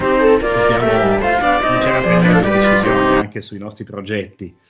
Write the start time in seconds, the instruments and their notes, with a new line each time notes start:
0.00 cello C4 D#4, viola G4, flute C5
0.19 viola A4
0.40 cello A#3 F4, viola A#4, flute D5
0.79 cello A3 G4, flute E5
1.01 cello G3
1.18 cello A3 F4, viola C5, flute F5
1.41 cello B3 D4, viola D5
1.61 cello C4 D#4, flute D#5
1.84 cello G4, viola C5
2.02 cello F3 G#4, flute D5
2.23 cello D4, viola B4, flute D#5
2.32 viola A4, flute F5
2.42 cello G3 G4, viola B4, flute D5
2.63 cello F4
2.83 cello C3 D#4, viola G4, flute C5